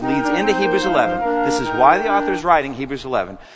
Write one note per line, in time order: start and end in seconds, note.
0.00 0.20 D#4
0.00 1.22 D#4
0.00 0.40 A#4
0.00 0.80 G5
0.23 0.42 D4
0.40 0.62 C4
0.40 1.20 C5
0.62 0.81 A#3
0.80 1.02 G#3
0.80 1.61 F5
1.03 1.22 F3
1.20 1.62 A#3
1.20 1.61 D4
1.20 2.41 A#4
1.61 2.43 D#3
1.61 2.01 D#4
1.61 2.45 G5
2.02 2.42 D4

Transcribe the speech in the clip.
leads into Hebrews 11, this is why the author is writing Hebrews 11.